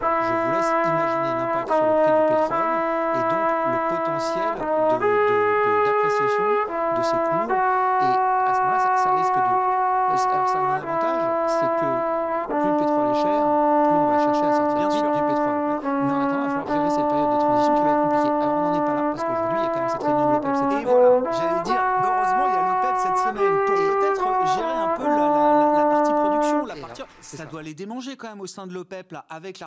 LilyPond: \new Staff \with { instrumentName = "trombone" } { \time 4/4 \tempo 4 = 72 e'2 dis'4 e'4~ | e'4. dis'8 gis'2 | e'4 fis'2.~ | fis'4 e'2 d'4~ |
d'2. cis'4 | d'2. e'4 | d'8 cis'8 b8 e'8 fis'2 | g'4 fis'8 e'8 d'2 | }